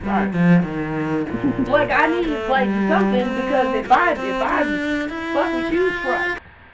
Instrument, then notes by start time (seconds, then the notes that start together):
cello
0.02 G3
0.33 F3
0.62 D#3
1.29 A#2
1.90 A#3
2.26 A3
2.56 G3
3.20 C4
3.86 A#3
4.16 C4
4.49 D4
5.09 E4
5.73 F4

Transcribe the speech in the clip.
All right. like I need like something because if I if I fuck with you, trust.